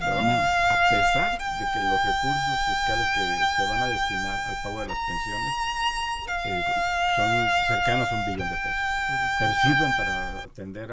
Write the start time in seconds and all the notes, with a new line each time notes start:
0.00 F5
1.39 G5
4.88 A#5
6.27 F5
8.38 G5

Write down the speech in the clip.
trabajo, Nada. a pesar de que los recursos fiscales que se van a destinar al pago de las pensiones eh, son cercanos a un billón de pesos, Pero- pero sirven para atender